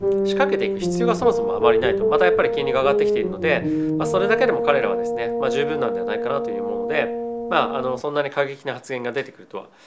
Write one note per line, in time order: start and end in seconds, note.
0.00 0.80 G3
0.80 1.20 F3
1.22 1.59 A#3
1.59 1.79 A3
1.82 1.99 G3
1.99 2.39 A3
2.39 2.79 A#3
2.82 3.21 G#3
3.21 3.40 F#3
3.40 3.60 F3
3.61 4.00 D#3
4.00 8.00 A#3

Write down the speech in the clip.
仕掛けていく必要がそもそもあまりないとまたやっぱり金利が上がってきているので、まあ、それだけでも彼らはですね、まあ、十分なんではないかなという思うので、まあ、あのそんなに過激な発言が出てくるとは、